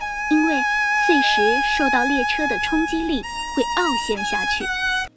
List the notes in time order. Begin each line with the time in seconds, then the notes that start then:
0.00 G#5
3.22 A#5
4.17 G#5
4.60 F#5